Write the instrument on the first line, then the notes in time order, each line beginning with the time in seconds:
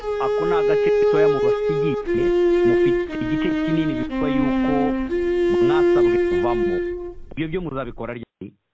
viola
0.00 G#4
2.06 F4
3.08 D#4
4.09 C4
5.09 F4